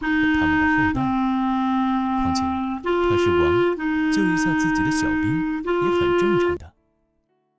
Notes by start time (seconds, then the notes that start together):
0.01 D#4
0.93 C4
2.84 F4
3.76 D#4
5.64 F4